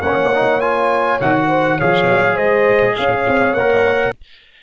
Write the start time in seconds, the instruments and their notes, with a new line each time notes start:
0.00 tuba A#3, trombone C#4, horn C#5, trumpet F#5
0.34 trombone D#4
0.60 trombone F4, trumpet G#5
1.20 tuba D#3, trombone F#4, trumpet F#5
1.47 horn C5
1.76 tuba F3, trombone G#4, horn C#5, trumpet F5
2.08 tuba F#3
2.34 tuba G#3, horn C5, trumpet D#5
2.97 tuba C#4, horn C#5, trumpet F5
3.27 tuba C4
3.53 tuba A#3, trombone A#4, trumpet F#5